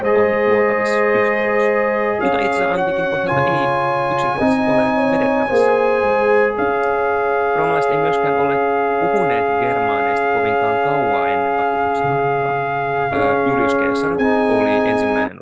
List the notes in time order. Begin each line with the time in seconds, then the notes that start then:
0.00 G#3 G#4 C5 D#5
2.19 C#4 C#5 F5
2.75 F#4 F#5
3.27 C#3 F4 G#5
4.37 C4 D#4 D#5
4.94 C#5
5.47 A#3 G#4 C5
6.02 G#3
6.54 C#4 C#5 F5
12.02 C#3
13.10 C#4 G#4
14.17 C4 D#4 G#5